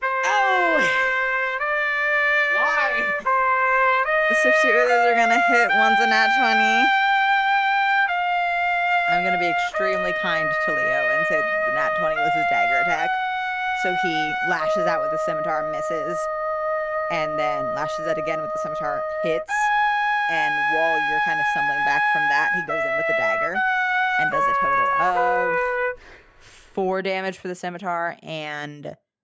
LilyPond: \new Staff \with { instrumentName = "trumpet" } { \time 4/4 \tempo 4 = 74 c''2 d''2 | c''4 dis''4 f''4 g''4~ | g''2 f''2 | dis''2. f''4 |
fis''2 dis''2~ | dis''1 | gis''1 | e''4 fis''4 cis''4 b'4 | }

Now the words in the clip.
Oh! Why? So two of those are gonna hit. One's a nat 20. I'm gonna be extremely kind to Leo and say the nat 20 was his dagger attack. So he lashes out with the scimitar, misses, and then lashes out again with the scimitar, hits. And while you're kind of stumbling back from that, he goes in with the dagger and does a total of four damage for the scimitar and